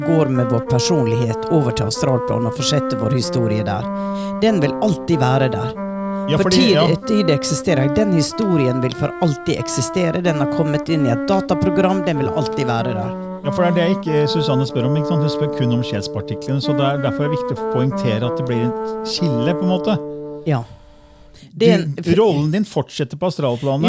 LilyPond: \new Staff \with { instrumentName = "bassoon" } { \time 4/4 \tempo 4 = 94 d'8 c'8 ais4 a4 b4 | c'4 f4 g4 c4 | a4 g2 c'4 | d'4 e'4 f'4 e'4 |
d'4 cis'4 d'4 a4 | fis4 g4 a4 d4~ | d2 d'8 cis'8 b8 a8 | g8 e8 a4 d2 | }